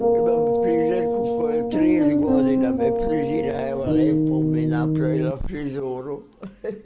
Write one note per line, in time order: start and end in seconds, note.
0.00 1.72 A#3
1.72 1.98 D#4
1.98 2.25 D4
2.27 2.78 C4
2.78 3.84 A#3
3.86 5.31 D#3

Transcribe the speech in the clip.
Imam frizerku koja 30 godina me frizira, evo lepo mi napravila frizuru.